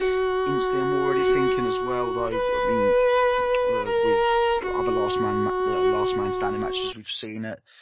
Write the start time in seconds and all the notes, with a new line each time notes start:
0.00 F#4
2.31 B4
3.85 A#4
4.62 F#4